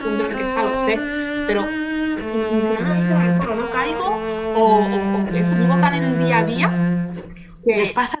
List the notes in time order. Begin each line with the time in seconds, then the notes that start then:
0.00 C#4
0.32 C4
0.93 D4
1.56 D#4
2.20 A3
2.79 F3
3.44 A#3
4.03 A3
4.64 G3
5.30 F3
5.91 E3
6.54 F3